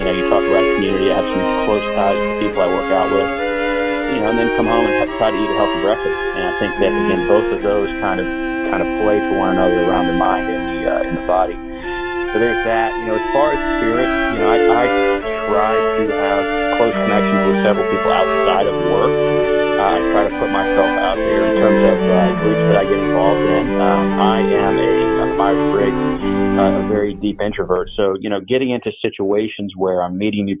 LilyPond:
<<
  \new Staff \with { instrumentName = "violin" } { \time 4/4 \tempo 4 = 71 cis''4 dis''2 f''4~ | f''4 g''8 gis''8 ais''4 gis''4~ | gis''4 g''2.~ | g''2 a''8 g''8 a''4~ |
a''8 g''8 f''4 e''4 f''4 | e''8. g''16 e''4 d''2 | g''4 c''4 d''4. c''8 | b'8 a'2~ a'8 g'4 | }
  \new Staff \with { instrumentName = "violin" } { \time 4/4 gis'4. ais'8 c''4 cis''4 | b'8. ais'8. c''8 cis''4 c''4~ | c''1~ | c''1 |
e''4 a'8 b'8 cis''4 d''4~ | d''4 cis''4 a'2 | b'4 a'2 g'16 fis'8. | g'2 fis'4 d'4 | }
  \new Staff \with { instrumentName = "viola" } { \time 4/4 f'4 dis'4 gis'2~ | gis'4 fis'4 g'2 | f'4 e'2.~ | e'2 f'2 |
e'4 f'8 g'8 a'2 | ais'4 a'8 g'8 fis'4. e'8 | d'4 e'4 a4 d'4~ | d'4 e'4 d'8 c'8 b4 | }
  \new Staff \with { instrumentName = "cello" } { \time 4/4 cis'4 c'4 gis4 cis'4 | d'4 dis'4 e'4 f'4 | gis8 ais8 c'2.~ | c'2 f'4. e'8 |
d'8 cis'8 d'4 a4 d'4 | g4 a4 d4 d'8 c'8 | b4 a8 g8 fis8 e8 d4 | g4 c4 d4 g,4 | }
>>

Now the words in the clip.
You know, you talk about a community. I have some close ties with the people I work out with, you know, and then come home and ha- try to eat a healthy breakfast. And I think that again, both of those kind of, kind of play to one another around the mind and the, uh, in the body. So there's that, you know, as far as spirit, you know, I, I try to have close connections with several people outside of work. Uh, I try to put myself out there in terms of uh, groups that I get involved in. Um, I am a on the Myers Briggs uh, a very deep introvert, so you know, getting into situations where I'm meeting new